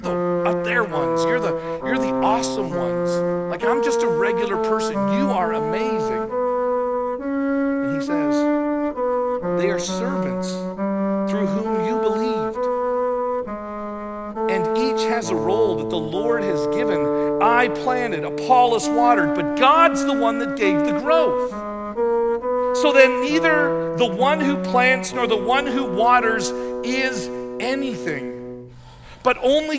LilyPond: \new Staff \with { instrumentName = "bassoon" } { \time 4/4 \tempo 4 = 67 f4 e4 c4 f4 | ais4 a8 g8 a4 b4 | cis'4 d'4 b8 f8 fis4 | g4 a4 b4 gis4 |
a4 a,4 d2~ | d4 d'4 cis'4 d'8 b8 | gis8 ais8 b4 e4 fis4 | b,1 | }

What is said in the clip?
the up there ones. You're the, you're the awesome ones. Like, I'm just a regular person. You are amazing. And he says, They are servants through whom you believed. And each has a role that the Lord has given. I planted, Apollos watered, but God's the one that gave the growth. So then, neither the one who plants nor the one who waters is anything, but only